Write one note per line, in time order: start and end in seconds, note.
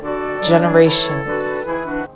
0.00 0.40 D3
0.00 0.44 F#4
0.00 0.62 A4
0.00 0.83 D5
0.40 0.81 F#3
0.40 0.83 D4
0.62 0.83 G#4
0.83 1.23 E3
0.83 1.24 E4
0.83 1.66 A4
0.83 1.24 C#5
1.23 1.64 D3
1.23 1.64 F#4
1.23 2.07 B4
1.64 2.07 E3
1.64 1.84 E4
1.64 1.86 G#4
1.84 2.05 D4
1.84 2.06 F#4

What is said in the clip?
generations